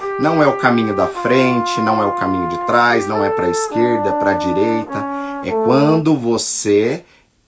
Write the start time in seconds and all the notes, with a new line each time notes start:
0.00 G4
1.15 F4
2.90 G4
3.14 A4
3.70 D4
4.88 C#4
5.46 A3